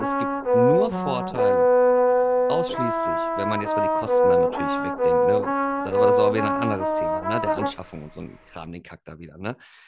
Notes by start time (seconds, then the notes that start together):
0.00 C#4
0.43 B3
0.89 F#3
1.36 B3
2.72 E4
3.64 D#4
4.06 B3
4.56 C#4
4.97 B3
5.44 C#4
5.90 B3
6.34 C#4
6.78 D#4
7.22 E4
7.45 D#4
7.60 C#4